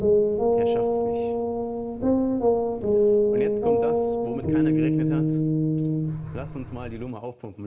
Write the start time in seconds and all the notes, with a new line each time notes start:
0.00 G#3
0.38 A#3
2.02 C4
2.40 A#3
2.82 G#3
3.62 A#3
4.43 D#3